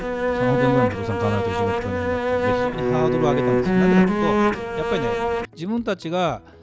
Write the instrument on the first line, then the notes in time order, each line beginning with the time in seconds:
cello
0.00 B3
0.91 A#3
1.81 B3
2.73 B2
3.65 F#3
4.07 G#3
4.54 A#3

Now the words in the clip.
3億円ぐらいの不動産買わないと永住権取れないんだったので非常にハードルを上げたんですなんでかというと やっぱりね自分たちが